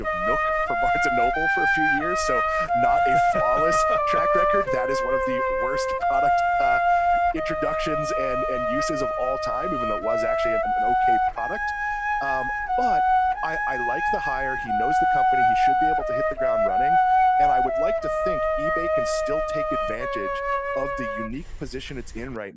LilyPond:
\new Staff \with { instrumentName = "flute" } { \time 4/4 \tempo 4 = 90 dis''4 f''4 g''4 dis''4 | f''4 dis''4 d''4 c''4~ | c''4 f''2 dis''4~ | dis''2. e''4 |
fis''4 gis''2 fis''4 | gis''2 fis''2 | dis''8 e''8 fis''4. e''8 dis''4~ | dis''2 cis''2 | }